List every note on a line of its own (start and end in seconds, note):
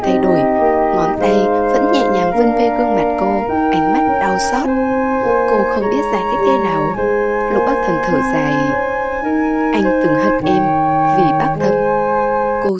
0.00 0.58 C4
0.00 2.32 D#4
0.00 1.17 G4
0.00 1.15 D#5
0.58 1.16 A#3
1.17 2.31 G#3
1.17 2.31 C5
1.17 3.48 F5
2.31 3.46 A#3
2.31 3.46 D4
2.31 4.62 A#4
3.46 12.69 D#4
3.46 4.06 D#4
3.46 4.62 G5
4.06 4.62 C#4
4.62 5.20 C4
4.62 5.81 C5
4.62 5.78 G#5
5.23 5.78 A#3
5.78 6.36 G#3
5.78 6.96 C#5
5.78 6.93 A#5
6.37 6.94 G3
6.93 7.51 G#3
6.93 9.23 C5
6.93 10.39 G#5
7.51 8.09 A#3
8.10 8.68 C4
8.68 9.22 C#4
9.22 10.37 D#4
9.22 9.81 A#4
9.83 10.41 C5
10.40 11.54 D#3
10.40 11.57 C#5
10.40 11.56 G5
11.54 12.69 G#3
11.54 12.69 C5
11.54 12.69 G#5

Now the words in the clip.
thay đổi. Ngón tay vẫn nhẹ nhàng vân vê gương mặt cô Ánh mắt đau xót. Cô không biết giải thích thế nào Lục Bắc Thần thở dài Anh từng hận em Vì bác thâm Cô